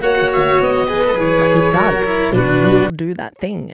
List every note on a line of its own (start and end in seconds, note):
0.00 0.58 A#3
0.00 0.88 F#4
0.00 0.86 C#5
0.00 0.30 F#5
0.32 0.61 E5
0.60 1.16 B3
0.60 1.19 D#5
0.86 1.03 G#4
0.86 1.73 B4
1.04 1.15 A4
1.15 1.74 E3
1.15 1.73 G#4
1.15 2.34 C#5
1.74 2.32 F#3
1.74 2.03 F#4
1.74 2.34 A#4
2.04 2.33 E4
2.32 2.90 B2
2.32 2.90 D4
2.32 2.90 F#4
2.32 2.90 B4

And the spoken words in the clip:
it's consuming my life. It's. It does. It will do that thing.